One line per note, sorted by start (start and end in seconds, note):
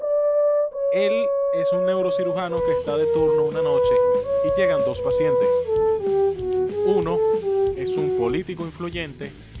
0.00 0.71 D5
0.72 2.48 C#5
2.48 2.83 B4
2.84 3.52 A#4
3.52 4.23 B4
4.23 4.93 C#5
4.95 5.64 B4
5.64 5.99 A4
5.99 6.34 G4
6.35 6.70 F#4
6.70 7.05 G#4
7.06 7.41 A4
7.41 7.74 G4
7.74 8.44 F#4